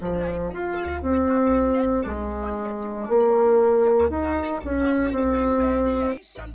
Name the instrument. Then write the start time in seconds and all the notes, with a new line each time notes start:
bassoon
0.00 F3
0.53 F4
1.02 C4
2.05 G#3
3.08 A#3
4.09 D#4
4.64 C#4
5.12 C4